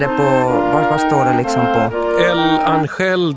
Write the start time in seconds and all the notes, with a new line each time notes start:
0.00 C4 D#4 C5 A5
0.46 D4 F4 A#4 F5
0.94 D#4 G5
1.18 D4
1.41 A3 C4 C5 F5
1.89 A#3 F4 A#4 D5
2.35 D#4 G5
2.61 D4